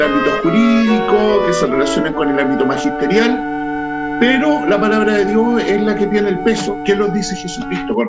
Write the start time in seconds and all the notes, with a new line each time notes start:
0.00 G#3 G#4 C5 D#5
0.41 C#4 C#5 E5
0.85 A#3 F#4 F#5
1.24 B3 B4 D5
1.66 C#4 E4 A4 E5
2.11 D4 F#5
3.35 D3
7.57 C#4